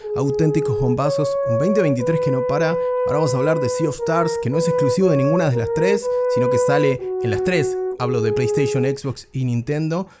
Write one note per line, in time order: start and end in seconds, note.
0.00 0.99 G#4
0.99 1.99 C#5
1.99 3.99 B4
3.99 4.49 A#4
4.50 5.00 B4
5.00 5.50 C#5
5.52 6.01 A#4
6.01 6.98 B4
6.98 7.98 F#4
7.99 8.99 G#4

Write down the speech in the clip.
auténticos bombazos. Un 2023 que no para. Ahora vamos a hablar de Sea of Stars, que no es exclusivo de ninguna de las tres, sino que sale en las tres hablo de PlayStation, Xbox y Nintendo,